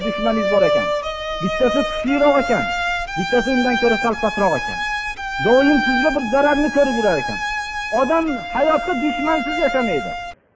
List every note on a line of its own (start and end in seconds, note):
0.00 1.02 D5
1.02 2.05 D#5
2.06 3.07 F5
3.07 4.10 G5
4.12 5.16 G#5
5.16 6.18 G5
6.18 8.25 G#5
8.27 10.34 F5